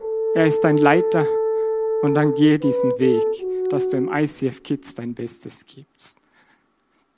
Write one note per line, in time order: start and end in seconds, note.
0.00 2.57 A4
2.60 2.99 B4
2.99 3.38 A4
3.38 4.20 F#4